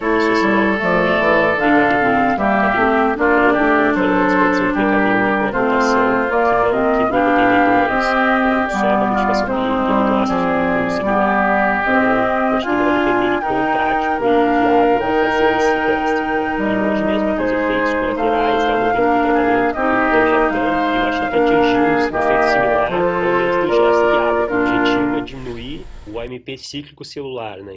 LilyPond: <<
  \new Staff \with { instrumentName = "flute" } { \time 4/4 \tempo 4 = 76 cis''4 d''4 f''4 e''4 | d''4 c''4 ais'4 c''4 | d''8 dis''8 f''4 dis''4 d''4 | c''4 d''2 dis''4 |
gis''4 g''4 f''4 g''4~ | g''4 dis''4 c''4 f''4~ | f''4 dis''4 f''2 | dis''8 d''8 c''4 d''4 ais'4 | }
  \new Staff \with { instrumentName = "oboe" } { \time 4/4 a'2. g'4 | f'8 g'8 a'4 g'4 f'4~ | f'4 g'2~ g'8 f'8 | dis'4 gis'4 g'2 |
f'4 ais'2.~ | ais'2 gis'4 c''4 | ais'8 gis'8 g'4 c''4 ais'8 gis'8 | g'4 a'4 ais'4 f'4 | }
  \new Staff \with { instrumentName = "clarinet" } { \time 4/4 e'4 a4 d'8 c'8 ais8 c'8 | d'2. c'4 | ais8 c'8 d'4 c'4 b4 | c'2 b4 c'4 |
f'4 dis'4 d'4 dis'4~ | dis'1 | d'4 dis'2 d'4 | ais4 f'2 d'4 | }
  \new Staff \with { instrumentName = "bassoon" } { \time 4/4 a8 g8 f8 e8 d4 g8 a8 | ais8 a8 fis4 g4 a4 | ais4 b4 c'4 g4 | gis8 g8 f4 g4 c'4 |
d'4 dis'4 ais4 dis4~ | dis4 g4 gis4 a4 | ais4 c'8 ais8 gis4 ais4 | dis4 f4 ais4 ais,4 | }
>>